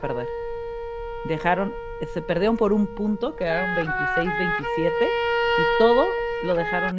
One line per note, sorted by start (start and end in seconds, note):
0.00 3.45 A#4
3.45 3.84 G#4
3.86 4.24 F#4
4.24 4.62 G#4
4.62 6.54 A#4
6.56 6.92 G#4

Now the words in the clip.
perder dejaron, se perdieron por un punto, quedaron 26-27 y todo lo dejaron